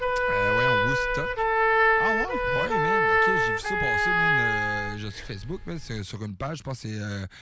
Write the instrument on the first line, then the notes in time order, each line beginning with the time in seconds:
oboe
0.00 B4
1.36 A4
2.28 B4
2.69 A4
3.63 G#4